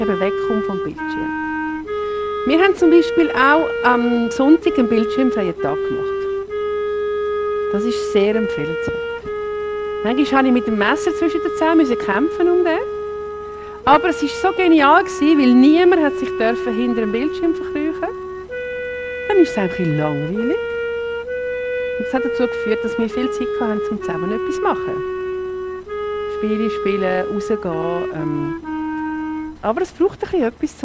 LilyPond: \new Staff \with { instrumentName = "clarinet" } { \time 4/4 \tempo 4 = 65 g'4 dis'4 gis'4 ais'4~ | ais'4 gis'4 g'4 gis'4~ | gis'4 ais'4 gis'2~ | gis'2. ais'4 |
fis'1 | b'2 ais'4 b'4 | ais'4 gis'4 fis'2 | gis'2 fis'8 e'8 dis'4 | }